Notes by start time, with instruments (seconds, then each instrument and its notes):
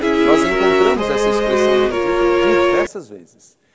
0.00 cello C#4, viola E4, violin G#4 E5
0.49 viola F#4, violin A#4
0.94 cello G#3, viola G#4, violin C5 D#5
1.47 viola F#4
1.89 cello A#3, viola F4, violin A#4 C#5